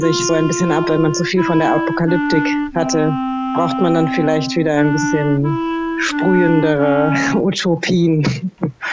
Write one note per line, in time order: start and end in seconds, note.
0.00 1.33 F4
1.34 2.02 E4
2.03 2.71 D4
2.71 4.72 C4
4.72 5.39 D4
5.40 6.07 E4
6.07 6.74 D4
6.74 7.40 C#4